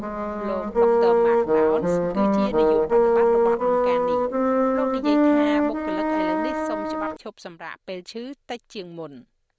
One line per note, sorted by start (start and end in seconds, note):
0.00 0.71 G#3
0.74 1.45 A#3
1.45 1.81 D#3
1.81 2.13 F3
2.13 2.49 G3
2.51 2.87 D#3
2.88 3.57 A#3
3.57 4.29 B3
4.30 5.02 C4
5.02 5.72 D4
5.72 7.15 D#4